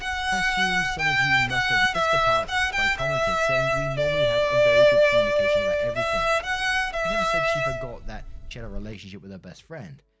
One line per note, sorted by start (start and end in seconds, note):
0.00 0.98 F#5
0.98 1.47 G5
1.49 1.94 F#5
1.94 2.43 E5
2.47 2.72 F#5
2.72 2.96 G5
2.98 3.96 E5
3.96 5.94 D5
5.94 6.43 E5
6.43 6.92 F#5
6.92 7.91 E5